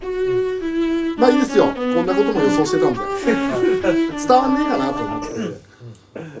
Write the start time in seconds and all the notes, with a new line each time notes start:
0.02 F#4
0.61 E4
1.17 D4
1.49 C#4
1.76 B3
2.07 C#4
2.35 D4
2.65 F#4
2.95 G4
3.22 C#4
3.51 F#4
3.82 E4
4.11 D4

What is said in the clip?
うん。まあいいですよ。こんなことも予想してたんで。伝わんねえかなと思って。